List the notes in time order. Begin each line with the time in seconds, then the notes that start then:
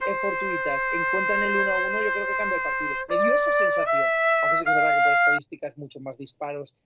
0.00 C5
3.09 D5
3.86 E5
4.65 F5